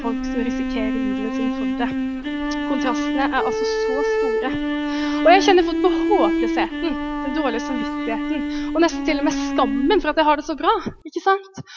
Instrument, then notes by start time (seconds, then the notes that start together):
viola
0.00 C4
2.24 D4
3.36 A4
4.45 D4
5.58 E4
6.69 D4
8.89 C#4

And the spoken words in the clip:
folk som risikerer livene sine for det. Kontrastene er altså så store. Og jeg kjenner fort på håpløsheten den dårlige samvittigheten og nesten til og med skammen for at jeg har det så bra. ikke sant?